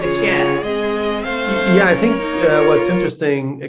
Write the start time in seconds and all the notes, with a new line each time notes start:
0.00 C#3 F4 G#4 C#5
0.62 G#3 C4 D#5
1.23 A3 C5 F5
1.85 A#3 C#4 A#4 C#5
2.18 D#4
2.48 F4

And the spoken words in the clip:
this year. Yeah, I think uh, what's interesting,